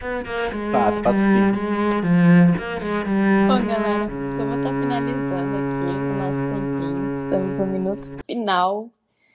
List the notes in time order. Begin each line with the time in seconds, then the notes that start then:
0.01 B3
0.25 A#3
0.52 G#3
1.05 G3
1.54 G#3
2.03 F3
2.58 A#3
2.81 G#3
3.05 G3
3.62 G#3
4.08 C#3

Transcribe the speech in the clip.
Passo, passo sim. Bom, galera, como tá finalizando aqui o nosso tempinho, estamos no minuto final.